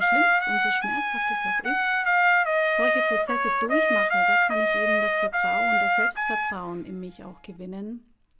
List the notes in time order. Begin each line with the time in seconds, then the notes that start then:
0.00 F5
0.41 F#5
0.81 G#5
1.63 F#5
2.05 F5
2.45 D#5
3.27 C#5
3.69 D#5
4.10 F5
4.49 D#5
5.32 F5
6.15 G#5